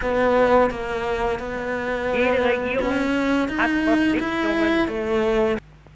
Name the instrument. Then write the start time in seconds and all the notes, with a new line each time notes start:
cello
0.01 B3
0.70 A#3
1.39 B3
2.81 C#4
3.48 D#4
4.19 E4
4.88 A3